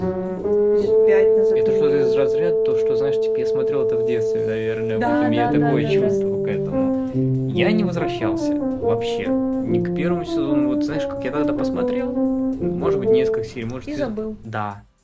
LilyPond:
\new Staff \with { instrumentName = "tuba" } { \time 4/4 \tempo 4 = 143 fis4 gis4 a2~ | a1~ | a1 | d'4 d4 g2 |
c'4 c4 f4 f'8 e'8 | d'8 c'8 ais4 c'4 f4 | f'8 e'8 d'4 cis'4 d'8 c'8 | b4 c'4 f8 g8 a4 | }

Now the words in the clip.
давно. Лет пять назад. Это что-то из разряда, то, что, знаешь, типа, я смотрел это в детстве, наверное. Да, вот у меня да, такое да, да. чувство к этому. Я не возвращался вообще. Ни к первому сезону. Вот знаешь, как я тогда посмотрел, может быть, несколько серий, может, И сезон- забыл. Да.